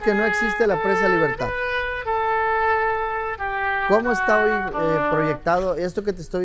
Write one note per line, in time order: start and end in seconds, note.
0.00 0.67 G#4
0.70 1.37 A4
1.38 2.05 B4
2.05 3.38 A4
3.38 4.03 G4
4.03 4.70 F#4
4.72 5.39 D4